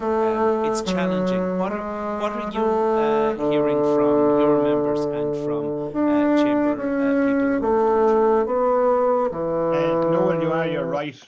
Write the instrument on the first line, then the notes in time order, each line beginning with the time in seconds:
bassoon
0.00 A3
0.85 F#3
1.67 G#3
2.54 A3
3.36 D3
5.93 D4
6.76 C#4
7.61 A3
8.46 B3
9.31 E3